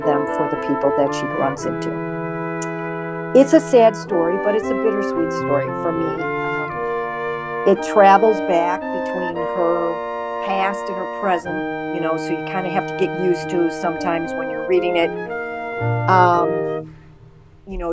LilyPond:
<<
  \new Staff \with { instrumentName = "trumpet" } { \time 4/4 \tempo 4 = 114 a'2 d''4 b'4~ | b'2.~ b'8. d''16~ | d''8. e''8 d''8 c''4 a'4 f''16~ | f''8. d''2 g''4~ g''16~ |
g''8. a''4 ais''2~ ais''16~ | ais''4.~ ais''16 g''2~ g''16~ | g''1 | f''8 g''16 gis''16 f''2 dis''4 | }
  \new Staff \with { instrumentName = "horn" } { \time 4/4 e'4 a'4. b'8 gis'4~ | gis'2.~ gis'8. g'16~ | g'2~ g'8. f'8 g'8 a'16~ | a'8. ais'2.~ ais'16~ |
ais'8. c''4 d''2~ d''16~ | d''4.~ d''16 ais'2~ ais'16~ | ais'2. c''4~ | c''8 gis'8 ais'4. gis'8 g'4 | }
  \new Staff \with { instrumentName = "trombone" } { \time 4/4 c'8 d'8 e'4 f'4 e'4~ | e'2.~ e'8. d'16~ | d'8. c'2. f'16~ | f'2~ f'8. dis'4~ dis'16~ |
dis'4.~ dis'16 f'2~ f'16~ | f'4.~ f'16 dis'2~ dis'16~ | dis'1~ | dis'2 d'4 ais4 | }
  \new Staff \with { instrumentName = "tuba" } { \time 4/4 a8 b8 c'8 a8 d4 e4~ | e2.~ e8. b16~ | b8. c'4 e8 c8 f8 e8 d16~ | d8. ais2 dis'4 d'16~ |
d'8. c'4 ais2~ ais16~ | ais4.~ ais16 dis2~ dis16~ | dis4. dis'4 d'8 c'8 ais8 | gis8 f8 ais4 ais,4 dis4 | }
>>